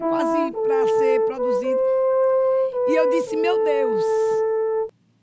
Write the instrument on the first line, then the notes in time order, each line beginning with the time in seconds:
horn
0.00 E4
0.53 A4
1.36 B4
1.63 C5
2.72 B4
3.27 A4